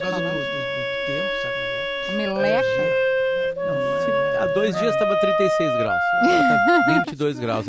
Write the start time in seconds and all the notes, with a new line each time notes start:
0.00 C#5
2.35 C5
3.55 C#5
4.72 D#5
5.87 F5